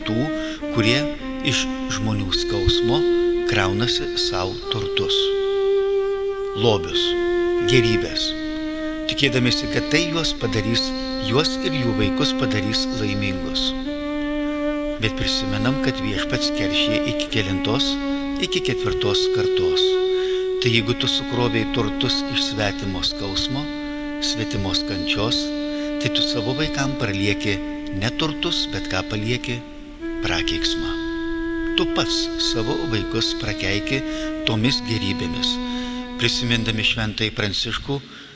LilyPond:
\new Staff \with { instrumentName = "viola" } { \time 4/4 \tempo 4 = 52 dis'8 d'8 c'4 f'2 | g'2 f'4 dis'4 | d'4 c'2. | d'4 c'4 d'4 cis'4 |
fis'2 cis'2 | d'1~ | d'2 e'2~ | e'4 dis'4 b2 | }